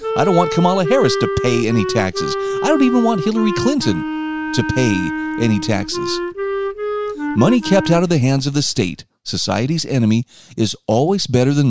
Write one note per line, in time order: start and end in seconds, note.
0.00 0.81 A4
0.81 1.65 G4
1.65 2.07 F#4
2.13 3.32 G4
3.32 3.75 F4
3.78 5.89 D#4
5.90 6.32 F4
6.34 6.74 G4
6.74 7.15 G#4
7.15 7.36 D4
7.36 7.57 F4
7.58 8.00 D#4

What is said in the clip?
I don't want Kamala Harris to pay any taxes. I don't even want Hillary Clinton to pay any taxes. Money kept out of the hands of the state society's enemy, is always better than